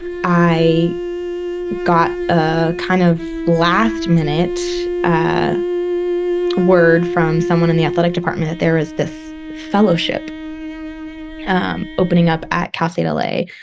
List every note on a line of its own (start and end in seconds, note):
0.00 3.16 F4
3.18 4.20 E4
4.20 8.41 F4
8.43 12.64 D#4